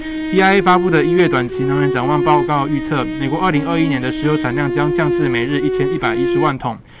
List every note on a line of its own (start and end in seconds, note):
0.00 0.48 D#4
0.48 1.48 F4
1.49 1.99 F#4
2.00 2.50 F4
2.50 3.50 D#4
3.50 4.00 C#4
4.00 4.49 D#4
4.49 5.49 F4
5.49 5.99 F#4
6.01 6.51 F4